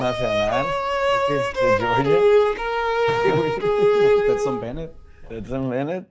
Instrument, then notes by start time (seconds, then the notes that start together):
violin
0.00 D#5
0.51 C#5
1.54 C5
1.79 A#4
2.04 G#4
2.57 A#4
3.60 G#4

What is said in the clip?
nacional? ¿De qué? De Georgia. ¿Qué, güey? Stetson Bennett. Stetson Bennett.